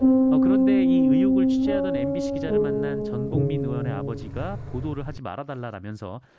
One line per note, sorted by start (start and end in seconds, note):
0.00 1.65 C4
1.65 2.48 C#4
2.48 3.31 G#3
3.33 4.16 C#3